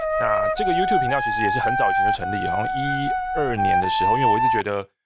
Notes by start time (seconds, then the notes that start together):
0.00 D#5
0.55 F#5
1.08 G#5
1.62 G5
2.19 F#5
3.57 G5
3.81 A5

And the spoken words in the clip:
那这个 YouTube 频道其实也是很早以前就成立，好像一二年的时候，因为我一直觉得